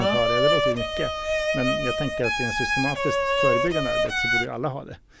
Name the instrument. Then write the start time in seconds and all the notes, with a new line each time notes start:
violin
0.00 D5
0.76 D#5
2.23 G#5
2.95 C#5
3.71 D#5
4.09 F#5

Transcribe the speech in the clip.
har det. Det låter ju mycket. Men jag tänker att i en systematiskt förebyggande arbete så borde ju alla ha det.